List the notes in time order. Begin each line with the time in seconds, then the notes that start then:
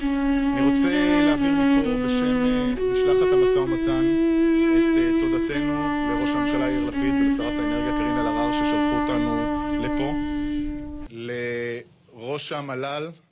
0.00 C#4
0.91 D4
1.38 C#4
1.84 B3
2.77 F#4
3.66 E4
5.52 D4
6.93 C#4
7.39 D4